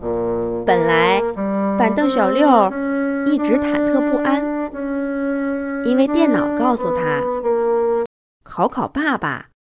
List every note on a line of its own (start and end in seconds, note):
0.00 0.65 A#2
0.65 1.33 A#3
1.35 1.99 G3
1.99 2.66 C4
2.69 3.36 C#4
3.36 4.71 D4
4.72 6.06 C#4
6.06 6.73 D4
6.77 7.42 B3
7.42 8.06 A#3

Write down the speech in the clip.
本来板凳小六一直忐忑不安，因为电脑告诉他，考考爸爸